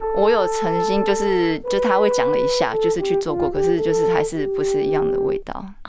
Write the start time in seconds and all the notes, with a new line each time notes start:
0.00 A4
1.64 B4
2.70 A4
2.98 G4
3.26 F4
3.53 G4
3.76 A4
4.34 G4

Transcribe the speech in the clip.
我有曾经就是就他会讲了一下，就是去做过，可是就是还是不是一样的味道。